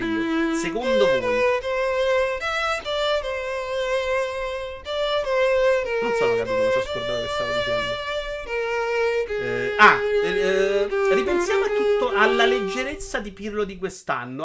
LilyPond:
\new Staff \with { instrumentName = "violin" } { \time 4/4 \tempo 4 = 149 e'2 c''4 b'4 | c''2 e''4 d''4 | c''1 | d''4 c''4. ais'4. |
c''4 d''2.~ | d''4 ais'2 gis'4~ | gis'2. g'4 | f'8 g'8 gis'4 g'2 | }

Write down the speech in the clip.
io. Secondo voi... Non sono caduto, mi sono scordato che stavo dicendo. Eh, ah, eh, ripensiamo a tutto, alla leggerezza di Pirlo di quest'anno,